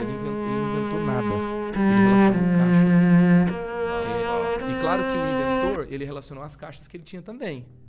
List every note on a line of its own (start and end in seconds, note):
0.00 1.73 G#3
1.75 2.32 G3
2.32 3.47 F3
3.49 4.59 A#3
4.59 5.75 C4